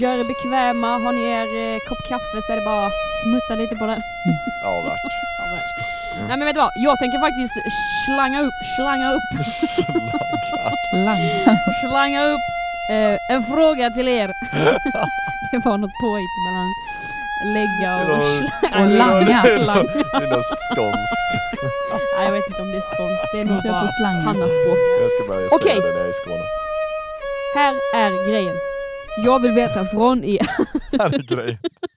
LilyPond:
\new Staff \with { instrumentName = "violin" } { \time 4/4 \tempo 4 = 64 cis''2 dis''2 | f''2. fis''4 | gis''4 fis''4 f''2~ | f''2. g''4~ |
g''4 ais''4 gis''2 | f''4 dis''4 f''4 cis''4 | dis''4 fis''4 b'4 cis''4 | dis''4 cis''2 dis''4 | }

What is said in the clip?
Gör er bekväma. Har ni er eh, kopp kaffe så är det bara smutta lite på den. Ja, värt. Ja, värt. Nej men vet du vad, jag tänker faktiskt slanga upp, slanga upp, Slangar. Lang. slanga upp Eh, en fråga till er. det var något påhitt mellan lägga och. Och langa. Det är något- det är något skånskt. Nej, jag vet inte om det är skånskt. Det är nog bara. Hannas språk. Jag ska börja säga det när jag är i Skåne. Här är grejen. Jag vill veta från er. Här är grejen.